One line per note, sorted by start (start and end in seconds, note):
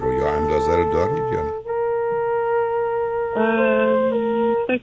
0.00 1.65 A4
1.65 3.57 A#4
3.57 4.11 C5
4.11 4.66 A#4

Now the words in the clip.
رو یا اندازه رو دارید یا نه فکر